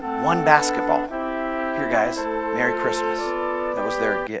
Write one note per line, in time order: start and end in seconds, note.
0.00 0.53 A3
0.00 0.54 C4
0.00 1.08 A4
0.00 1.07 F#5
0.53 1.06 B3
0.53 1.09 D4
1.08 2.17 C4
1.08 2.69 E4
1.08 2.16 G4
1.08 2.15 E5
2.15 3.22 A3
2.15 3.75 A4
2.15 3.17 C5
2.69 3.76 F4
3.17 4.27 B3
3.17 4.24 D5
3.75 4.27 G4